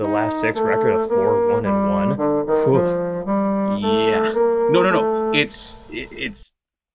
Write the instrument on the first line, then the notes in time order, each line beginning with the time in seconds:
bassoon
0.00 D#4
0.54 A3
1.08 A#3
1.63 G3
2.17 D3
2.46 D#3
2.71 F3
3.25 G3
3.81 A3
4.33 A#3
4.88 A3